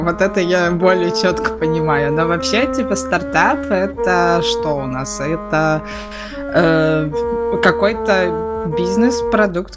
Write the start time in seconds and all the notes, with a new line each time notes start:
0.00 G#3
0.78 A3
1.59 A#3
2.35 C4
3.15 C#4
3.96 A#3
4.75 G#3
6.30 C#4
7.11 A#3
7.91 A3
8.69 A#3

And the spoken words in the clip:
Вот это я более четко понимаю. Но вообще, типа, стартап это что у нас? Это Э, какой-то бизнес-продукт,